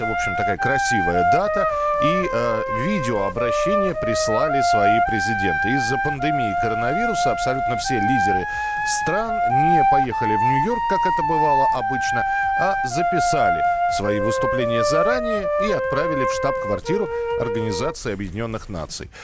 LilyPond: \new Staff \with { instrumentName = "flute" } { \time 4/4 \tempo 4 = 107 f''4 g''4 f''8 dis''8 d''4 | c''2 d''4 dis''4 | f''4 g''2 f''4~ | f''2 g''4 gis''4~ |
gis''8 f''8 g''4 a''4 ais''4 | a''4 g''2 f''4~ | f''4 c''4 d''4 dis''8 d''8 | c''2 ais'2 | }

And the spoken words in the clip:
В общем, такая красивая дата. И э, видеообращение прислали свои президенты. Из-за пандемии коронавируса абсолютно все лидеры стран не поехали в Нью-Йорк, как это бывало обычно, а записали свои выступления заранее и отправили в штаб-квартиру Организации Объединенных Наций.